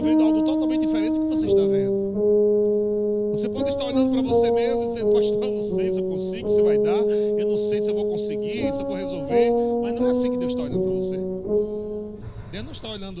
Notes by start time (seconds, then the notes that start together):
0.00 D#4
1.45 G3
2.13 G#3
3.57 C#4
3.92 C4
4.28 A#3
5.00 G#3
5.69 F#3
6.43 G#3
8.60 C#4
9.29 A#3
9.98 B3
10.72 F#3
11.46 G#3